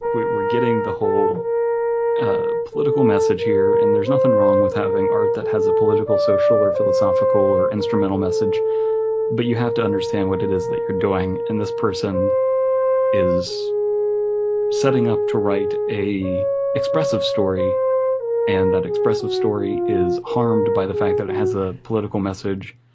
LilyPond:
\new Staff \with { instrumentName = "horn" } { \time 4/4 \tempo 4 = 89 ais'4. a'8 ais'2 | a'4 ais'4 c''4 ais'4 | a'4 d''4 c''4. ais'8 | a'2 ais'2~ |
ais'2 c''2 | gis'1 | cis''2 c''4 ais'4 | gis'8 fis'8 f'4 ais'4 gis'8 fis'8 | }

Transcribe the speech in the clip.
We, we're getting the whole uh, political message here, and there's nothing wrong with having art that has a political, social, or philosophical or instrumental message. But you have to understand what it is that you're doing, and this person is setting up to write a expressive story, and that expressive story is harmed by the fact that it has a political message,